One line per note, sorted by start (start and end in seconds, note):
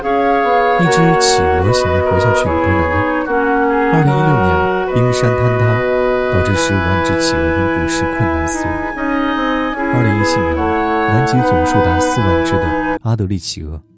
0.00 0.43 C#4
0.00 0.81 G#4
0.00 1.62 C#5
0.00 0.82 F5
0.43 0.83 B3
0.82 1.64 A#3
0.82 2.45 F#4
0.82 1.63 F#5
1.62 3.26 B3
1.62 2.03 B4
1.62 2.46 D#5
2.05 2.45 A#4
2.45 2.86 E4
2.45 3.25 G#4
2.45 3.27 C#5
2.86 3.27 D#4
3.25 4.04 A#3
3.25 4.08 C#4
3.25 3.65 F#4
3.25 4.90 F#5
3.69 4.06 G#4
4.04 4.85 F#3
4.04 6.51 F#4
4.04 4.86 A#4
4.86 5.69 B3
4.86 8.92 B4
4.86 6.52 D#5
5.69 6.50 B2
6.50 8.12 E3
6.50 8.94 E4
6.50 10.55 G#5
8.12 8.52 E4
8.52 8.93 D#4
8.94 9.35 C#4
8.94 9.75 D#4
8.94 9.76 D#5
9.35 9.72 C4
9.72 10.13 C#4
9.72 11.34 E4
9.72 10.55 G#4
10.17 10.57 B3
10.55 11.38 A3
10.55 11.35 C#5
10.55 12.15 F#5
11.34 12.17 B3
11.34 12.16 D#4
11.34 12.97 B4
12.15 12.97 E3
12.15 12.60 E4
12.15 12.96 G#5
12.60 12.97 D#4